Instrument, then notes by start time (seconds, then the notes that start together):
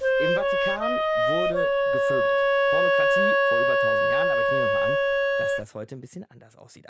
clarinet
0.00 C5
0.39 C#5
0.78 D#5
1.53 C#5